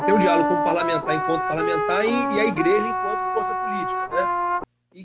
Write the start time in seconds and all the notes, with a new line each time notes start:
0.00 D4
0.76 E4
1.06 F#4
1.57 G#4
2.07 C#4
2.56 F#4
4.10 F4